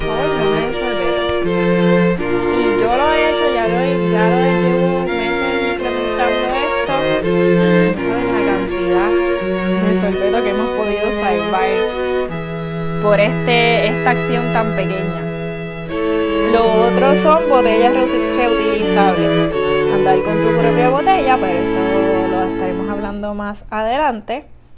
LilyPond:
<<
  \new Staff \with { instrumentName = "violin" } { \time 4/4 \tempo 4 = 83 dis''4 d''4 c''4 ais'4 | d''4 c''2 f''4 | dis''4 cis''8 dis''8 c''4 ais'4 | cis''2 dis''2~ |
dis''4 e''2.~ | e''2 cis''4 d''4 | b'4 cis''4 d''4 cis''8 b'8~ | b'4 a'2. | }
  \new Staff \with { instrumentName = "violin" } { \time 4/4 ais'2 a'4 f'4 | ais'4 a'2 ais'4 | c''4 ais'8 c''8 a'4 f'4 | ais'2 b'2~ |
b'1~ | b'2 a'2 | b'4. a'4 gis'8 a'4 | gis'4 e'2. | }
  \new Staff \with { instrumentName = "viola" } { \time 4/4 g'4 f'2 d'4 | f'1~ | f'4. fis'8 f'8 dis'8 cis'4 | f'4 fis'2 gis'4 |
a'8 fis'8 gis'2.~ | gis'2 e'4 fis'4 | e'2 d'8 e'8 fis'4 | e'8 d'8 cis'2. | }
  \new Staff \with { instrumentName = "cello" } { \time 4/4 dis4 ais4 f4 ais,4 | ais4 f2 cis'4 | a4 ais8 dis8 f4 ais,4 | ais4 fis4 b4 gis4 |
b4 e2.~ | e2 a8 gis8 fis4 | gis4 a8 cis'8 fis8 e8 d4 | e4 a,2. | }
>>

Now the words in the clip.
favor, no me dé sorbeto. Y yo lo he hecho, ya lo, ya lo he, llevo meses implementando esto y no saben la cantidad de sorbeto que hemos podido salvar por este, esta acción tan pequeña. Lo otro son botellas reutilizables. Andar con tu propia botella, pero eso lo estaremos hablando más adelante.